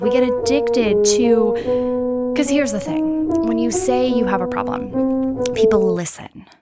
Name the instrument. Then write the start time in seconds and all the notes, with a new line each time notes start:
tuba
0.01 B3
0.42 A#3
0.83 G#3
1.21 A#3
1.64 B3
2.45 C#4
2.85 D#4
3.29 E4
3.73 F#4
4.08 B3
4.93 C4
5.36 B3
5.55 A3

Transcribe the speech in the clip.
We get addicted to, because here's the thing when you say you have a problem, people listen.